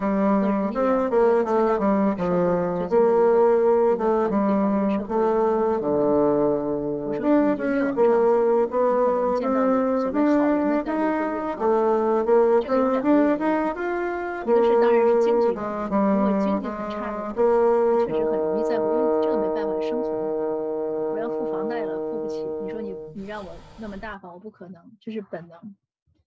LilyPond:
\new Staff \with { instrumentName = "bassoon" } { \time 4/4 \tempo 4 = 83 g4 c'8 ais8 a8 g8 f4 | ais4. a8 g4 a4 | d2 d'8 cis'8 ais4 | b4 c'4 d'4 dis'4 |
a4 ais8 c'8 d'8 dis'8 f'4 | ais4. gis8 g4 gis4 | ais4 dis2.~ | dis1 | }